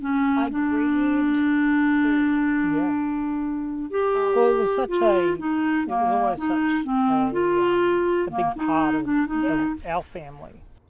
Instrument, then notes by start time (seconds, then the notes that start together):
clarinet
0.00 C#4
0.50 D4
3.90 G4
4.88 F4
5.37 D#4
5.86 A#3
6.37 D#4
6.83 C4
7.32 F4
8.29 A#3
8.55 D#4
9.03 D4
9.26 D#4